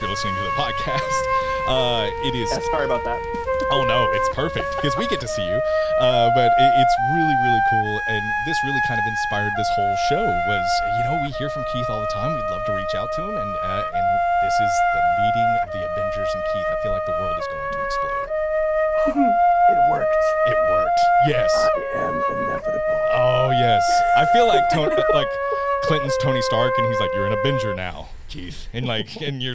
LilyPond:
\new Staff \with { instrumentName = "flute" } { \time 4/4 \tempo 4 = 69 cis''4 c''4 ais'2 | c''4 cis''4 dis''4 f''4 | g''4 gis''2 f''4~ | f''4 dis''2. |
f''2 dis''2 | cis''4 dis''4 f''4 dis''4 | f''8 dis''8 cis''4 dis''4 f''4~ | f''8 dis''8 cis''4 c''2 | }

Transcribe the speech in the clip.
you're listening to the podcast. Uh, it is. Yeah, sorry about that. Oh no, it's perfect because we get to see you. Uh, but it, it's really, really cool, and this really kind of inspired this whole show. Was you know we hear from Keith all the time. We'd love to reach out to him, and uh, and this is the meeting of the Avengers and Keith. I feel like the world is going to explode. It worked. It worked. Yes. I am inevitable. Oh yes, I feel like Tony, like Clinton's Tony Stark, and he's like, "You're an Avenger now, Keith," and like, and you're